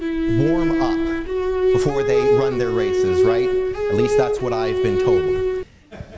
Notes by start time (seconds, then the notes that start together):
0.00 E4
1.26 F#4
1.88 G#4
2.51 F#4
3.74 G#4
4.39 F#4